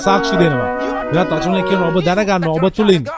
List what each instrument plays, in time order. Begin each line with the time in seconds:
0.00 bassoon A#3, clarinet C#4, oboe F#4, flute F#5
0.23 flute E5
0.50 bassoon B3, clarinet B3, flute D#5
0.74 clarinet C#4
0.98 bassoon B2, clarinet D#4, oboe B4
1.27 clarinet E4
1.47 bassoon F#3, clarinet F#4, oboe A#4, flute C#5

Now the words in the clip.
සාක්ෂි දෙනවා වෙනත් කියනවා in ඔබ දැනගන්න ඔබ තුලින්.